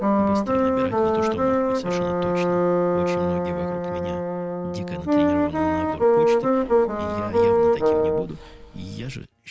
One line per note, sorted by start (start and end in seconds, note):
0.00 0.45 G3
0.45 0.90 C4
0.90 1.35 A3
1.36 1.81 C4
1.83 5.05 F3
5.05 5.50 D4
5.52 5.97 D#4
5.98 6.41 A#3
6.41 6.64 C4
6.68 6.87 A#3
6.87 7.31 G#3
7.31 7.76 A#3
7.79 8.24 D#3